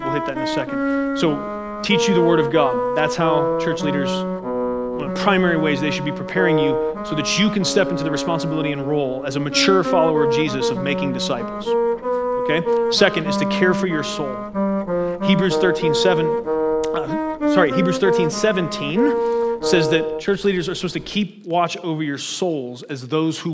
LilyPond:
\new Staff \with { instrumentName = "bassoon" } { \time 4/4 \tempo 4 = 95 e'8 dis'8 cis'4 gis4 ais4 | b4 e4 fis4 b,4 | fis2 dis4 gis4 | cis2. cis'8 c'8 |
ais8 gis16 ais16 fis4 gis8 ais8 b4 | ais8 gis8 g4 gis4 g8 f8 | g8 dis8 ais4 dis4 dis'8 d'8 | c'8 ais8 gis4 ais4 dis4 | }